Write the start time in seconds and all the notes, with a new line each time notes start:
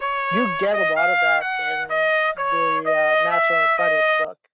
0.00 C#5
0.72 D#5
0.96 F5
1.41 F#5
1.89 D#5
2.36 C#5
2.85 D#5
3.30 E5
3.78 D#5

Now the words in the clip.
You get a lot of that in the uh, Master and Apprentice book.